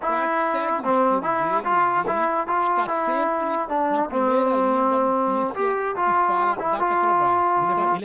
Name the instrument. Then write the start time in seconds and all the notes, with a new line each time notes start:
trombone
0.01 E4
0.83 C4
1.22 E4
1.64 F4
2.07 E4
2.47 F4
2.87 E4
3.69 D4
4.10 C4
5.54 G4
5.96 F4
6.59 E4
6.79 F4